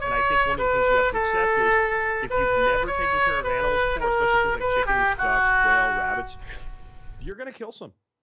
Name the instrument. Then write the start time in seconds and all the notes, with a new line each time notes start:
oboe
0.00 C#5
0.57 B4
1.13 A4
2.30 B4
2.86 C#5
3.43 B4
4.00 A#4
4.59 B4
4.86 G4
5.17 F#4